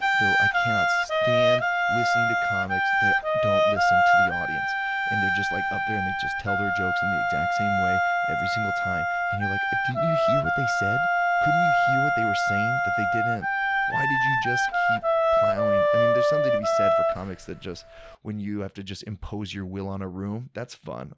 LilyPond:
\new Staff \with { instrumentName = "clarinet" } { \time 4/4 \tempo 4 = 112 g''4 f''4 dis''4 f''4~ | f''4 g''4 dis''4 f''4 | g''1 | f''1~ |
f''4. g''4 e''4 f''8~ | f''1~ | f''4 g''4 a''4 g''8 f''8 | e''4 d''2 e''4 | }